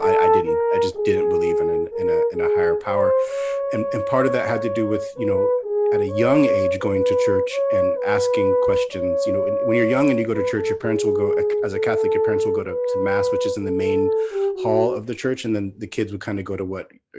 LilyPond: \new Staff \with { instrumentName = "horn" } { \time 4/4 \tempo 4 = 128 a'4 ais'4 gis'2 | ais'4 gis'4 c''4 cis''4~ | cis''2. b'4 | gis'4 cis''4. b'4. |
cis''4 b'2 cis''4~ | cis''2 b'8 a'8 gis'4~ | gis'4 a'2 b'4~ | b'4 a'4. g'8 fis'4 | }